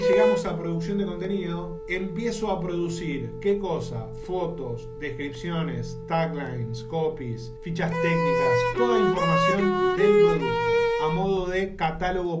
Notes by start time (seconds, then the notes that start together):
0.00 B4
0.42 A4
7.91 B4
8.75 F#4
9.16 C#5
9.59 F#4
9.98 G#4
10.39 A#4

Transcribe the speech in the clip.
llegamos a producción de contenido, empiezo a producir, ¿qué cosa? Fotos, descripciones, taglines, copies, fichas técnicas, toda información del producto, a modo de catálogo